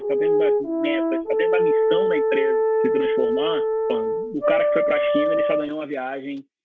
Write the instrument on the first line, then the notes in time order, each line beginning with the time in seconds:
horn
0.00 G#4
0.63 E4
1.25 A4
4.40 D5